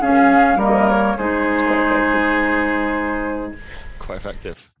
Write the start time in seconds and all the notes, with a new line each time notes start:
0.00 C#4 G#4 F5
0.56 G3 A#3 A#4 D#5
0.89 C#5
1.17 G#3 D#4 G#4 C5